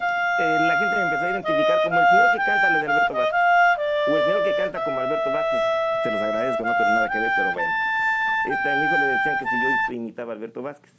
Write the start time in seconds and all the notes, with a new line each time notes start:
0.00 F5
1.42 D#5
1.90 F5
2.36 G5
2.86 F5
3.12 D#5
3.31 F5
3.76 D5
4.74 E5
6.62 F5
7.08 G5
7.56 A5
8.48 G5
9.43 A5